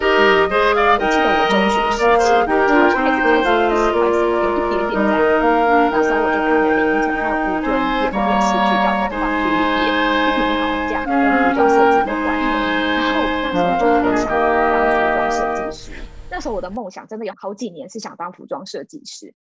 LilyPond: <<
  \new Staff \with { instrumentName = "flute" } { \time 4/4 \tempo 4 = 122 dis''4. f''8 g''4 ais''4 | f''4 g''2 f''8 dis''8 | d''2 dis''4 f''4 | g''2.~ g''8 gis''8~ |
gis''8 ais''2 gis''4.~ | gis''2~ gis''8 f''4 g''8~ | g''8 gis''2. f''8~ | f''8 dis''2.~ dis''8 | }
  \new Staff \with { instrumentName = "oboe" } { \time 4/4 ais'4 c''8 d''8 dis''2 | d''8 c''8 ais'4 c''2 | ais'1~ | ais'2.~ ais'8 c''8~ |
c''8 cis''2 c''4.~ | c''2~ c''8 gis'4 ais'8~ | ais'8 c''2.~ c''8~ | c''8 ais'16 gis'16 g'2. | }
  \new Staff \with { instrumentName = "clarinet" } { \time 4/4 g'4 gis'4 ais'2~ | ais'8 gis'8 g'8 f'8 dis'4 f'4~ | f'2 dis'4. d'8 | dis'1~ |
dis'8 ais2 dis'4.~ | dis'2~ dis'8 cis'4.~ | cis'8 dis'2. d'16 c'16 | d'4 ais2. | }
  \new Staff \with { instrumentName = "bassoon" } { \time 4/4 dis'4 gis4 dis'4 g8 gis8 | ais4 dis'8 d'8 c'8 ais8 a4 | ais4 gis4 g8 dis8 ais4 | dis2~ dis8 dis'4 c'8~ |
c'8 g2 gis4.~ | gis2~ gis8 cis'8 c'8 ais8~ | ais8 gis2. f8 | ais8 ais,8 dis2. | }
>>